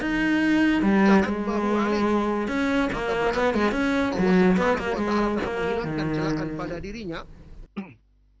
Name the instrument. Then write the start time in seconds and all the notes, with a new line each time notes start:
cello
0.00 D#4
0.82 G3
1.25 G#3
2.48 C#4
2.92 A#3
3.34 B3
3.54 G#3
3.71 C#4
4.18 F#3
4.56 B3
4.78 A#3
4.96 G#3
5.44 A#3
5.83 D#3